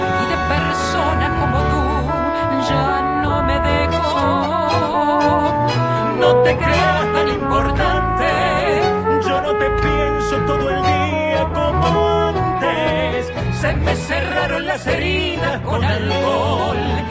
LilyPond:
\new Staff \with { instrumentName = "trombone" } { \time 4/4 \tempo 4 = 146 fis'1~ | fis'4 e'2 fis'4 | e'2 cis'4 e'4 | d'2 e'4 b4 |
e'8 fis'8 gis'4 cis'4 fis'4~ | fis'4 gis'4 a'8 fis'8 gis'4~ | gis'2 fis'4 dis'4 | e'8 fis'8 gis'4 fis'8. e'16 dis'4 | }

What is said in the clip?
y de personas como tú ya no me dejo. No te creas tan importante, yo no te pienso todo el día como antes. Se me cerraron las heridas con alcohol